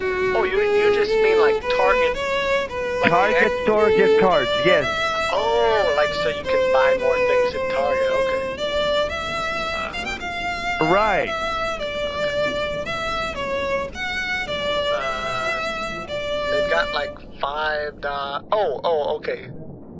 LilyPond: \new Staff \with { instrumentName = "violin" } { \time 4/4 \tempo 4 = 112 fis'4 gis'4 a'4 b'4 | cis''4 b'2 a'4 | d''4 e''4 d''2 | c''4 b'4 c''2 |
d''4 e''4. f''16 g''16 f''4~ | f''4 e''4 d''2 | e''4 cis''4 fis''4 d''4 | e''2 d''2 | }